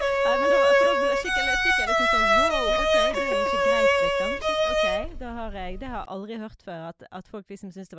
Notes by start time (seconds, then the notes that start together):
0.00 C#5
1.24 F#5
1.86 E5
2.50 D#5
3.13 C#5
4.41 D#5